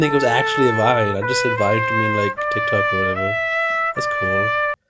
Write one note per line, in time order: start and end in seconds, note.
0.00 1.19 A4
1.21 1.56 B4
1.56 2.35 C5
2.36 3.15 D5
3.15 3.94 E5
3.95 4.74 D5